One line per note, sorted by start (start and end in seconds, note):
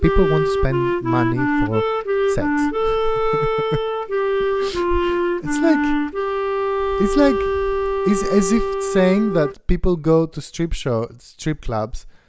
0.00 0.68 G4
0.68 1.02 F4
1.02 1.34 E4
1.34 1.68 D4
1.69 2.03 A4
2.05 2.37 G4
2.37 2.71 D4
2.71 4.08 A4
4.08 4.72 G4
4.72 5.40 F4
5.42 6.10 D4
6.12 9.53 G4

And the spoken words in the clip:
People want to spend money for sex. It's like it's like it's as if saying that people go to strip show strip clubs